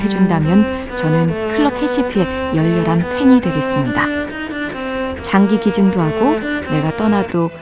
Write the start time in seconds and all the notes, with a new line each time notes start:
0.00 G3
0.43 C4
0.89 B3
1.28 A3
1.69 B3
2.14 C4
2.58 A3
3.01 B3
3.43 C4
3.85 D4
4.30 D#4
4.51 D4
4.72 C4
5.18 A#3
5.99 A3
6.41 D4
6.65 C4
6.86 A#3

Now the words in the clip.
해준다면 저는 클럽 해시피의 열렬한 팬이 되겠습니다. 장기 기증도 하고 내가 떠나도